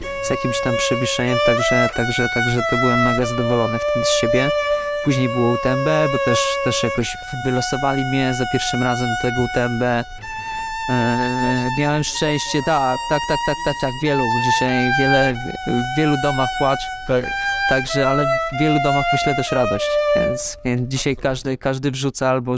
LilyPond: \new Staff \with { instrumentName = "violin" } { \time 4/4 \tempo 4 = 94 cis''2 d''8 e''8 fis''4 | e''4 d''2. | cis''2. fis''4~ | fis''1 |
a''2. ais''4~ | ais''2 a''4 g''4 | fis''2. g''4 | e''4 f''4. dis''8 d''4 | }